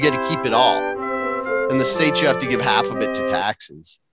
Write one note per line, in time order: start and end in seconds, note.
0.00 0.49 C4
0.00 0.49 E4
0.00 1.46 G4
0.00 0.48 C5
0.49 0.96 B3
0.49 0.94 D4
0.49 0.98 G5
0.94 1.92 C4
0.94 1.21 C4
1.01 1.44 E5
1.22 1.46 B3
1.44 1.71 A3
1.44 2.45 C5
1.44 1.69 F5
1.71 1.94 G3
1.71 1.94 E5
1.94 2.42 F3
1.94 2.42 A4
1.94 2.91 D5
2.42 2.91 G3
2.42 3.40 G4
2.42 2.94 B4
2.91 3.40 C4
2.91 3.42 C5
2.91 3.42 D#5